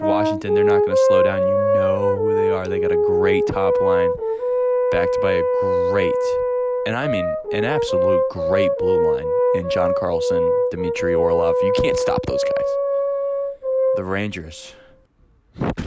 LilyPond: \new Staff \with { instrumentName = "horn" } { \time 4/4 \tempo 4 = 137 dis'4 gis'4 c''4 cis''4~ | cis''8 b'8 a'4 gis'2 | b'4. a'8 b'2~ | b'1 |
dis''4 gis'8 ais'8 c''4 cis''4 | ais'4 b'4 cis''4 b'4~ | b'8 ais'8 b'2. | cis''2. c''4 | }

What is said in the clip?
Washington, they're not going to slow down. You know who they are. They got a great top line, backed by a great, and I mean an absolute great blue line in John Carlson, Dmitry Orlov. You can't stop those guys. The Rangers.